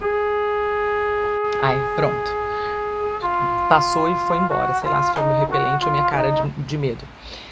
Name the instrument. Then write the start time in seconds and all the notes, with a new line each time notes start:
trombone
0.00 G#4
3.22 F4
4.50 F#4
4.84 F4
5.16 D#4
5.51 F#4
5.81 F4
6.14 D#4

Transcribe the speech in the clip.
Ai, pronto. Passou e foi embora. Sei lá se foi meu repelente ou minha cara de, de medo.